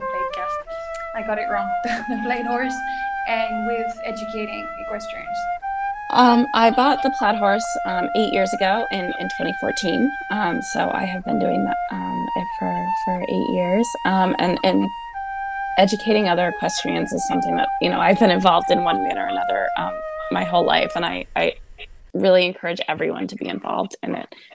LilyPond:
\new Staff \with { instrumentName = "flute" } { \time 4/4 \tempo 4 = 91 c''8 d''8 e''4 f''4 gis''4 | g''4 f''4 e''2 | f''8 g''8 gis''4 g''4 f''4~ | f''4 g''2.~ |
g''4 f''4 ais''4 a''4 | ais''2. g''4 | gis''2 g''4 gis''4 | g''4 f''4 dis''2 | }